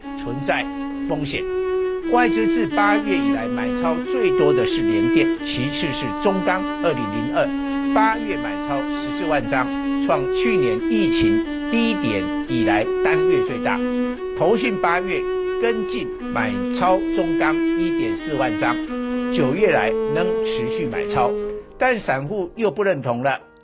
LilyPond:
\new Staff \with { instrumentName = "viola" } { \time 4/4 \tempo 4 = 89 cis'2 fis'4 e'4 | d'8 cis'8 b4 fis'4 e'4 | d'2. cis'4 | d'2 cis'4 fis'4 |
e'4 d'4. e'8 fis'4 | b4 fis'2. | b4 e'2 dis'4 | b4 a2 gis4 | }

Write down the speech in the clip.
存在风险。外资自八月以来买超最多的是联电，其次是中钢二零零二，八月买超十四万张，创去年疫情低点以来单月最大。投信八月跟进买超中钢一点四万张，九月来仍持续买超，但散户又不认同了。